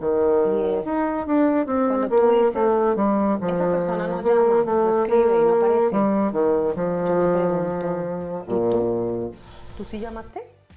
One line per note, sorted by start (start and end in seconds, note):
0.00 0.84 D#3
0.84 1.26 D#4
1.26 1.66 D4
1.66 2.08 C4
2.09 2.52 A#3
2.54 2.95 A3
2.95 3.38 G3
3.40 4.22 F3
4.22 4.64 A#3
4.64 5.07 A3
5.08 5.91 A#3
5.91 6.32 G3
6.32 6.74 D#3
6.75 8.44 F3
8.46 9.31 A#2